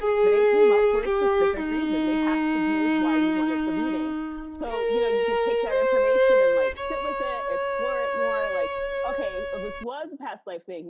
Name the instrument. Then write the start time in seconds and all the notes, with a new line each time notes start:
violin
0.00 G#4
1.04 G4
1.56 D#4
4.69 A#4
5.69 C5
6.76 C#5